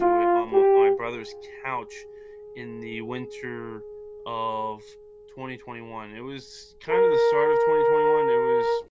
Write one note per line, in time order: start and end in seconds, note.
0.00 0.47 F4
0.52 0.99 G4
0.99 6.88 G#4
6.88 8.84 A#4